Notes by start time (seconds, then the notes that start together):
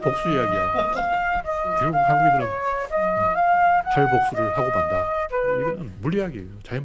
0.00 D#5
0.94 F5
1.43 D#5
1.92 F5
2.40 C#5
2.90 D#5
3.35 F5
3.83 F#5
4.33 D#5
5.30 B4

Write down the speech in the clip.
복수 이야기야. 결국 한국인들은. 할복수를 하고 만다. 이거는 물리학이에요. 자연